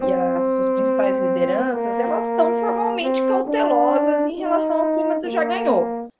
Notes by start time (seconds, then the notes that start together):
0.00 C4
1.72 A#3
3.01 C4
3.47 D4
4.36 D#4
5.23 A#3